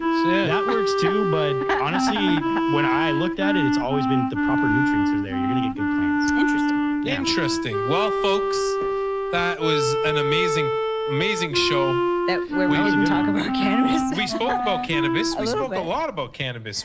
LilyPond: \new Staff \with { instrumentName = "clarinet" } { \time 4/4 \tempo 4 = 125 e'4 g'2. | c'8 d'8 e'2 d'4 | c'4 d'2 c'4 | d'2. e'4 |
g'1 | a'1 | f'2 d'2 | c'4. b16 a16 b4 e'4 | }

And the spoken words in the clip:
yeah. That works too, but honestly, when I looked at it, it's always been the proper nutrients are there. You're gonna get good plants. Interesting. Yeah. Interesting. Well, folks, that was an amazing, amazing show. That where we That didn't talk one. about cannabis. We spoke about cannabis. We little spoke a lot about cannabis.